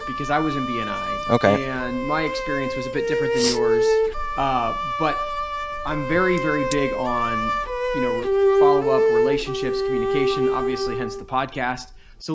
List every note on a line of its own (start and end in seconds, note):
0.00 1.76 D5
1.78 2.94 C5
2.94 3.52 A#4
3.52 4.11 A4
4.13 5.88 D5
5.88 7.06 C5
7.06 7.64 D5
7.65 8.23 B4
8.23 8.81 G4
8.81 9.40 A4
9.45 11.22 G4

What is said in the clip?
because I was in BNI. Okay. And my experience was a bit different than yours. Uh, but I'm very, very big on you know follow up, relationships, communication. Obviously, hence the podcast. So